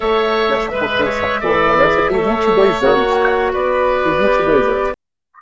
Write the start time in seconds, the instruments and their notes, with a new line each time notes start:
0.00 bassoon A3, clarinet A4, oboe C#5, flute E5
0.70 bassoon G#3, clarinet B4, oboe B4
1.05 oboe C#5
1.40 bassoon E3, clarinet A4, oboe D5
1.76 clarinet G#4
2.10 bassoon A3, clarinet A4, oboe C#5
2.80 bassoon A#3, clarinet F#4, flute F#5
3.52 bassoon B3, oboe B4, flute D5
4.22 clarinet G4